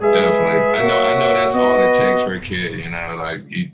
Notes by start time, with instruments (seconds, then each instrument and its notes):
0.00 tuba G#3, trombone G#4, horn B4, trumpet E5
0.78 tuba A#3, trombone F#4, horn C#5
1.53 tuba B3, horn B4, trumpet D#5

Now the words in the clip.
Definitely. I know i know that's all it takes for a kid you know like you,